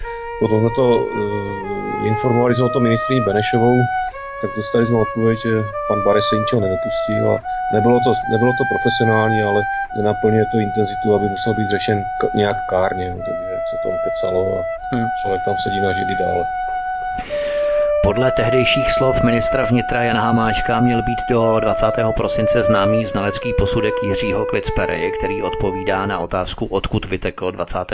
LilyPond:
\new Staff \with { instrumentName = "flute" } { \time 4/4 \tempo 4 = 73 ais'2 gis'4 dis''4 | fis''4 cis''2 d''4 | e''4 fis''4 g''2 | fis''1 |
e''2 fis''2~ | fis''4 d''4 e''2 | fis''2 e''4 d''4 | cis''8 b'4. a'2 | }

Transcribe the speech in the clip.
potom jsme to uh, informovali jsme o tom ministriní Benešovou, tak dostali jsme odpověď, že pan Bareš se ničeho nedopustil a nebylo to, nebylo to profesionální, ale nenaplňuje to intenzitu, aby musel být řešen k, nějak kárně, jo, takže se to okecalo a hmm. člověk tam sedí na židli dále. Podle tehdejších slov ministra vnitra Jana Hamáčka měl být do 20. prosince známý znalecký posudek Jiřího Klicpereje, který odpovídá na otázku, odkud vytekl 20.